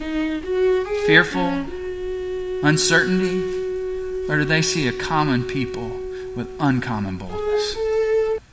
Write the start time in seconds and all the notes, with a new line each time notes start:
0.00 D#4
0.43 F#4
0.85 G#4
1.31 C#4
1.68 F#4
7.29 G#4
7.74 A4